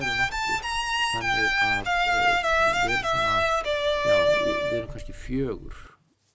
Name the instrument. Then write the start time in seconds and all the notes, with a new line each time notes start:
violin
0.00 G5
0.31 A5
0.62 A#5
1.20 G5
1.85 F5
2.43 E5
2.73 F5
2.88 G5
3.02 E5
3.64 D5